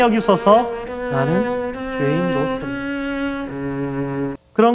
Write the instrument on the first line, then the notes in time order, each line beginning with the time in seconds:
cello
0.00 A#3
0.87 B3
1.74 C4
2.60 C#4
3.49 C#3